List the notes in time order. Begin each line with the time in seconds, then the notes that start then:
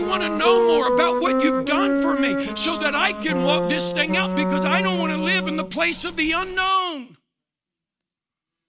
0.00 G#3
0.42 A#3
0.81 B3
1.23 C4
1.64 C#4
2.45 G#3
3.27 F3
4.07 F#3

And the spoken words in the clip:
want to know more about what you've done for me so that I can walk this thing out because I don't want to live in the place of the unknown.